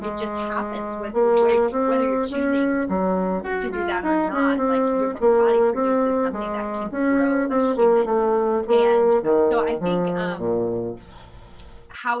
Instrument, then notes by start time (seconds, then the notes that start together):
bassoon
0.00 G#3
1.13 A#3
1.71 C4
2.29 C#4
2.88 F#3
3.43 F#4
3.71 F4
4.03 D#4
4.31 C#4
4.57 C4
5.20 A#3
5.74 C4
6.32 G#3
6.91 C#4
7.49 C4
7.76 A#3
8.05 A3
8.67 A#3
9.22 D#3
9.79 F3
10.37 A#2